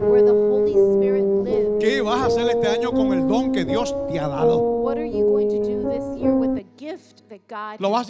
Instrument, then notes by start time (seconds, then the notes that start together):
tuba
0.00 G#3
0.72 G3
1.49 G#3
2.22 A#3
2.91 C4
3.67 C#4
4.39 A#3
5.12 G#3
5.82 C#4
6.22 C4